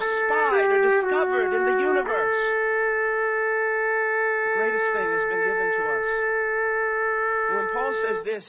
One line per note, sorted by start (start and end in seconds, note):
0.00 0.52 A4
0.52 1.03 G4
1.03 2.06 F#4
2.06 8.27 A4